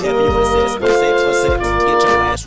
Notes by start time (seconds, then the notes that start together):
0.00 G3 A#3 A#4 D#5
0.78 A3 F4 C5 F5
1.59 A#3 A#4 D5